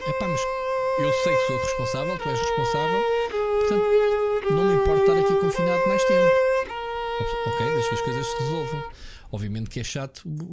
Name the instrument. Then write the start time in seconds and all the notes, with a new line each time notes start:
violin
0.00 C5
2.18 A#4
3.31 G#4
4.43 G4
5.54 C5
6.68 A#4